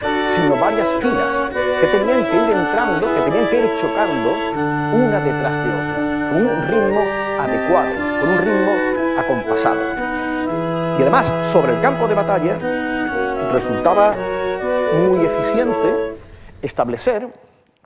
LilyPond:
<<
  \new Staff \with { instrumentName = "clarinet" } { \time 4/4 \tempo 4 = 119 d''4 e''4 fis''4 d''4 | e''4 fis''4 e''8 d''8 cis''4~ | cis''4 fis''2.~ | fis''8. g''4 ais''4 a''4~ a''16~ |
a''4.~ a''16 gis''4 fis''4~ fis''16~ | fis''8. e''2.~ e''16~ | e''4 fis''4. e''8 dis''4 | cis''4 d''4 e''4 cis''4 | }
  \new Staff \with { instrumentName = "saxophone" } { \time 4/4 a'4. b'8 cis''4 b'4~ | b'8 a'4. gis'4 a'4~ | a'1~ | a'8. ais'8 c''8 d''4 dis''4 d''16~ |
d''8. c''8 b'4. cis''4 b'16~ | b'1~ | b'2 fis'4. gis'8 | ais'4 b'2 a'4 | }
  \new Staff \with { instrumentName = "cello" } { \time 4/4 fis'4 e'4 cis'4 fis'4 | e'4 d'8 cis'8 b8 e'4.~ | e'4 d'2.~ | d'4.~ d'16 g'2 f'16~ |
f'8. fis'4 e'2 dis'16~ | dis'8. gis'2.~ gis'16~ | gis'4 dis'4 cis'4 dis'8 e'8 | fis'2 e'2 | }
  \new Staff \with { instrumentName = "tuba" } { \time 4/4 d'4 cis'4 ais4 b4 | cis'4 d'4 e'4 a4~ | a4 d2~ d8. d'16~ | d'8. ais8 a8 g4 c'4 d'16~ |
d'8. dis'4 e'4 a4 b16~ | b8. e2.~ e16~ | e4 b4 ais4 b4 | fis4 b8 a8 gis4 a4 | }
>>